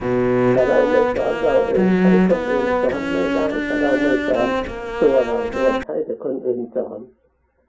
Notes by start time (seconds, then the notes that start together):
0.00 B2
0.57 B3
1.16 A#3
1.76 F#3
2.30 B3
2.92 C#4
3.50 D4
4.34 C4
4.67 A#3
5.52 C4